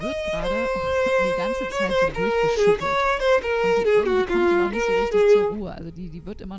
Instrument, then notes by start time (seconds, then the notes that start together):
violin
0.00 D#5
0.42 C5
1.71 C#5
1.89 C5
2.14 A#4
2.57 G#4
2.80 C#5
3.19 C5
3.42 A#4
3.85 G#4
4.05 F#4
4.29 F4
4.72 A#4
5.11 G#4